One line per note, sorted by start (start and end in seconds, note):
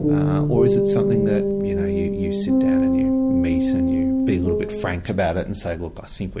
0.00 0.49 D3
0.54 2.47 G3
2.47 4.44 C4
4.44 4.93 G#3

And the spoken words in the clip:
Uh, or is it something that, you know, you, you sit down and you meet and you be a little bit frank about it and say, look, I think we